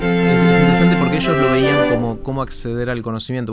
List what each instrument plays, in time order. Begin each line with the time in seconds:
0.00 cello F3, viola C4, violin A4 F5
1.22 cello C4, violin G4 E5
1.61 cello B3, viola D4, violin D5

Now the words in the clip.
es, interesante porque ellos lo veían como cómo acceder al conocimiento.